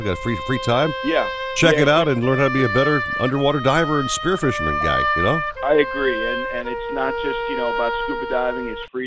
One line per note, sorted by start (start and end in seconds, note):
0.00 2.21 C5
2.21 3.32 D5
3.33 4.41 D#5
4.41 5.53 D5
5.56 6.64 C5
6.64 8.86 A#4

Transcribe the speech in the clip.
got free free time. Yeah. Check Yeah, it out and learn how to be a better underwater diver and spear fisherman guy. You know. I agree, and and it's not just you know about scuba diving; it's free